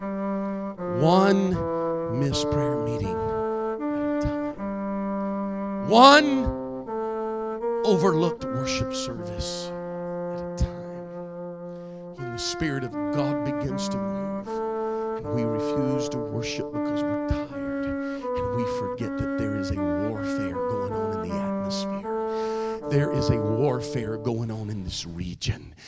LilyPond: \new Staff \with { instrumentName = "bassoon" } { \time 4/4 \tempo 4 = 79 g4 f4 e4 d4 | a4 d'4 g2 | c4 a4 ais4 c'4 | f1 |
f'4 d'4 g4 a4 | d2 d'4 cis'4 | b4 cis'4 d'8 cis'8 b8 a8 | g4 a4 d2 | }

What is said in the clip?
One missed prayer meeting at a time. One overlooked worship service. When the Spirit of God begins to move and we refuse to worship because we're tired and we forget that there is a warfare going on in the atmosphere there is a warfare going on in this region.